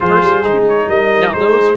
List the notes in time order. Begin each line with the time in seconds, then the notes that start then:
0.00 F3 F4 G#4 C5
0.22 G3
0.43 G#3 D#4
0.68 C#5
0.88 G3 A#4 D#5
1.33 G#3 G#4 C5